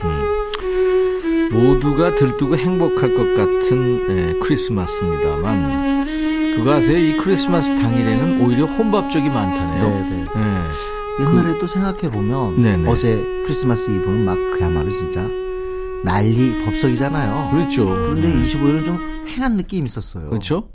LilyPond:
\new Staff \with { instrumentName = "viola" } { \time 4/4 \tempo 4 = 99 gis'4 fis'4 e'8 fis'8 gis'4 | fis'1 | gis'4 cis'4 dis'4 e'8 dis'8 | cis'4 c'4 cis'2~ |
cis'4 gis'2. | fis'1~ | fis'2. dis'4 | cis'4. ais8 dis'2 | }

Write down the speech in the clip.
음. 모두가 들뜨고 행복할 것 같은 예, 크리스마스입니다만 그거 아세요? 이 크리스마스 당일에는 오히려 혼밥 쪽이 많다네요. 네, 네. 예. 옛날에도 그, 생각해 보면 네네. 어제 크리스마스 이브는 막 그야말로 진짜 난리 법석이잖아요. 그렇죠. 그런데 네. 25일은 좀 횡한 느낌이 있었어요. 그렇죠.